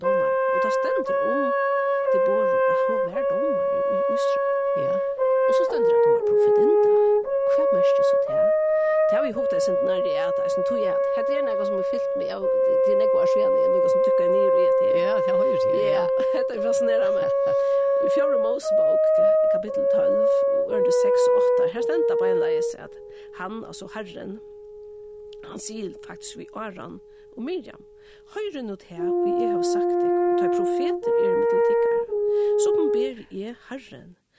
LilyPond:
\new Staff \with { instrumentName = "horn" } { \time 4/4 \tempo 4 = 58 c''4 cis''4 c''4 cis''4~ | cis''4 c''8 ais'8 gis'4 cis''4 | dis''4 cis''2. | c''1 |
cis''2 dis''4 cis''4 | b'4 ais'4 gis'2~ | gis'1 | f'2 ais'4 gis'4 | }